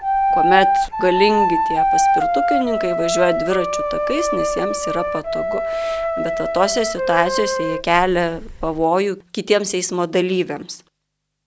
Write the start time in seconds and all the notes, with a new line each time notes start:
0.00 G5
0.91 A5
1.76 G5
2.19 F5
2.63 E5
3.48 D5
5.23 E5
6.96 C5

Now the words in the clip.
kuomet galingi tie paspirtukininkai važiuoja dviračių takais, nes jiems yra patogu. Bet tose situacijose jie kelia pavojų kitiems eismo dalyviams.